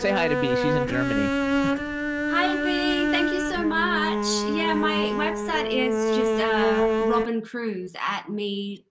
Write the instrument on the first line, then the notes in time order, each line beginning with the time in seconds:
cello
0.00 B3
0.90 C#4
1.76 D4
3.55 G#3
5.52 A3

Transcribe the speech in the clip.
Say hi to B. She's in Germany. Hi B, thank you so much. Yeah, my website is just uh, Robyn Cruze at me.